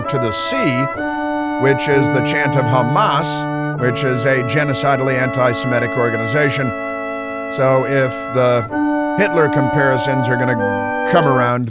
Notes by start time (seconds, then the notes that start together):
0.00 C#4 E4 A4 E5
0.95 D4 F#5
1.91 D3
3.77 A3 C#4 E5
8.68 D4 F#5
9.66 C#4
10.55 B3 B4 G5